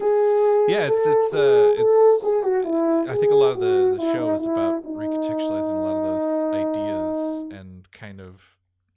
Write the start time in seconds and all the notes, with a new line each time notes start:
0.00 G#4
0.86 A4
1.32 G#4
1.76 A4
2.22 G#4
2.43 F#4
2.64 E4
3.09 G#4
3.54 F#4
3.97 E4
4.18 D#4
4.38 E4
4.84 D#4